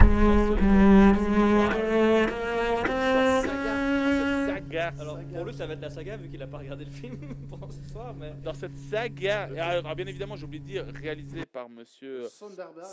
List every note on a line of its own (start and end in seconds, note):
0.00 0.56 G#3
0.60 1.14 G3
1.14 1.71 G#3
1.72 2.29 A3
2.29 2.86 A#3
2.87 3.44 C4
3.45 4.55 C#4
4.55 11.41 C#3